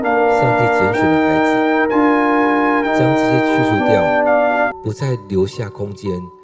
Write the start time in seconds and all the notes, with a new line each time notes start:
0.00 A#3 D4 A#4 F5
0.93 D#4 G5
1.89 D4 F4 G#5
2.83 D#4 G5
3.77 B3 D4 D5
4.25 F5